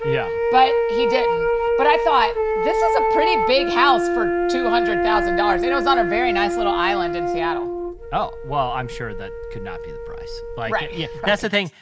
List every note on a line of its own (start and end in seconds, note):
0.00 2.35 A#4
2.35 3.52 A4
3.52 7.93 F4
7.93 11.44 A#4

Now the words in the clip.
Yeah. But he didn't. But I thought this is a pretty big house for two hundred thousand dollars. And it was on a very nice little island in Seattle. Oh well, I'm sure that could not be the price. Like, Right, yeah, that's the thing.